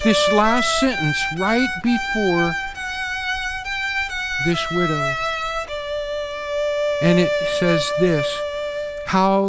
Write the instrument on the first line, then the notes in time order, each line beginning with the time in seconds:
violin
0.00 D5
0.43 E5
0.90 G5
1.36 F#5
1.85 G5
2.74 F#5
3.64 G5
4.09 F#5
4.53 E5
5.68 D5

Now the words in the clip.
this last sentence right before this widow. And it says this how